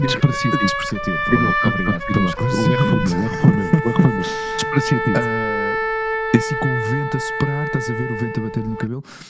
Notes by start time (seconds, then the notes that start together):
0.00 B4
0.19 C#5
0.94 D5
1.99 C#5
2.36 B4
3.09 A4